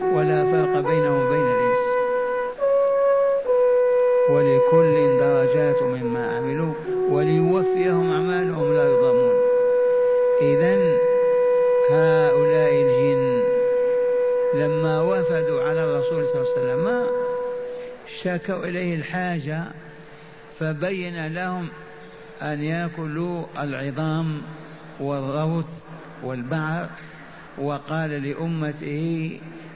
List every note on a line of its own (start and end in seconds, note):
0.00 0.84 F#4
0.84 2.56 B4
2.58 3.44 C#5
3.45 6.00 B4
6.00 6.84 A#4
6.84 8.56 F#4
8.57 18.00 B4
18.00 27.43 A4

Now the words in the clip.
ولا فرق بينهم وبين الإنس. ولكل درجات مما عملوا وليوفيهم أعمالهم لا يظلمون. إذا هؤلاء الجن لما وفدوا على الرسول صلى الله عليه وسلم شكوا إليه الحاجة فبين لهم أن يأكلوا العظام والروث والبعر. وقال لأمته